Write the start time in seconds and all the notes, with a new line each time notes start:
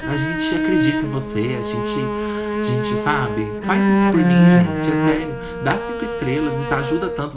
0.00 D#4
1.03 G#3
3.63 G3
4.14 F3
4.65 D#3
5.17 A#3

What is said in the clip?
a gente acredita em você, a gente Gente, sabe? Faz isso por mim, gente. É sério. Dá cinco estrelas. Isso ajuda tanto,